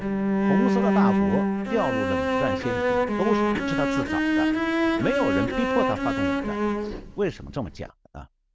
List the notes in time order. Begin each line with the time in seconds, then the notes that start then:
0.00 G3
1.65 C4
2.61 B3
3.08 G#3
3.58 C#4
4.06 D#4
4.54 E4
5.00 C#4
5.50 C4
5.96 C#4
6.43 G#3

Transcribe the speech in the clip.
红色的大国掉入冷战陷阱，都是他自找的。没有人逼迫他发动冷战，为什么这么讲？